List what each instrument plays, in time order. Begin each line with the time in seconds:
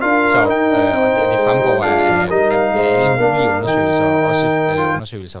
0.00 tuba D4, trombone F4, horn A#4, trumpet F5
0.43 trombone D#4, tuba D#4, trumpet G5
0.69 tuba D4
0.91 tuba C4, horn C5
1.16 tuba A#3
1.36 tuba G#3
1.59 tuba G3
1.81 tuba G#3, trombone D4, horn F4, trumpet F5
2.08 tuba F3
2.26 tuba G3, trombone D#4, horn A#4, trumpet D#5
2.50 trumpet F5
2.71 tuba G#3, horn C5
3.16 tuba A#3, trombone D4, horn A#4
3.63 tuba D#3, trombone D#4, trumpet G5
4.77 trombone F4